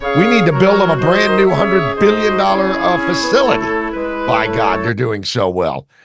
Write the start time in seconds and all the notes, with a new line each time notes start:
0.00 C#3 G#4 C#5 F5
0.48 F#3 F#4 A#4 C#5
0.97 F3 C5 D#5
1.26 D#3
1.45 C#3 G#4 C#5 E5
1.95 G#2 C5 D#5
2.19 F#4
2.46 C#3 E4 G#4 C#5
2.97 C#4
3.20 B3
3.43 A3 A4
3.92 G#3 B4
4.42 A3 C#5
4.67 A4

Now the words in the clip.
We need to build them a brand new hundred billion dollar uh, facility. By God, they're doing so well.